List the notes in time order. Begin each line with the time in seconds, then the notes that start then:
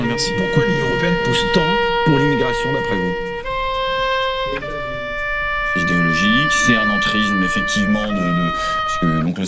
0.02 A#4
3.44 C5
4.61 D5
8.08 D#5